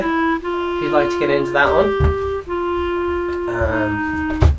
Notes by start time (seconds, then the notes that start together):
0.00 E4
0.41 F4
1.63 G4
2.46 F4
3.67 D#4